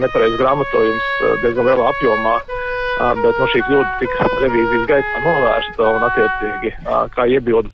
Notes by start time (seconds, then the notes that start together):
0.00 D#5
0.47 C#5
1.55 B4
1.76 C#5
2.48 B4
3.14 A#4
3.58 F#4
4.03 B4
4.47 A#4
4.87 G#4
5.82 F#4